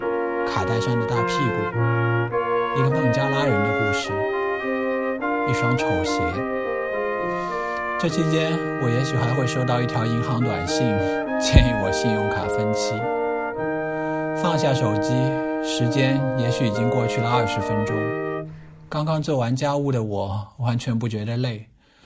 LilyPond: <<
  \new Staff \with { instrumentName = "trumpet" } { \time 4/4 \tempo 4 = 104 ais'2 c''4 ais'4 | cis''4 dis''4 f''4 dis''4~ | dis''4 f''4 g''8 f''8 dis''4~ | dis''4 d''4 dis''2~ |
dis''2 f''8 g''4 gis''8~ | gis''8 g''4 f''2 g''8~ | g''1~ | g''4 f''4. dis''4. | }
  \new Staff \with { instrumentName = "horn" } { \time 4/4 f'4 ais'4. a'8 f'4 | ais'4. gis'4. g'4 | c''4 ais'2 c''4~ | c''4 ais'2.~ |
ais'2~ ais'8 dis''4.~ | dis''8 g'4 c''4 ais'4.~ | ais'1 | c''2 ais'2 | }
  \new Staff \with { instrumentName = "trombone" } { \time 4/4 cis'2 f'4 cis'4 | f'4 dis'4 cis'4 dis'8 f'8 | g'4 f'4 dis'8 f'8 g'4 | f'2 g'2~ |
g'2 gis'8 ais'4 dis'8~ | dis'2~ dis'8 d'4 dis'8~ | dis'1~ | dis'2 d'4 g'4 | }
  \new Staff \with { instrumentName = "tuba" } { \time 4/4 ais4 fis4 f4 ais,4 | ais4 c'4 cis'2 | c'4 d'4 dis'8 d'8 c'8 ais8 | gis8 f8 ais4 dis2~ |
dis2~ dis8 dis'8 d'8 c'8~ | c'8 ais4 gis4 ais4 dis8~ | dis4. dis'2 d'8 | c'8 ais8 gis4 ais4 dis4 | }
>>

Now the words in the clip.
卡戴珊的大屁股，一个孟加拉人的故事。一双丑鞋。这期间，我也许还会收到一条银行短信，建议我信用卡分期。放下手机，时间也许已经过去了二十分钟。刚刚做完家务的我，完全不觉得累，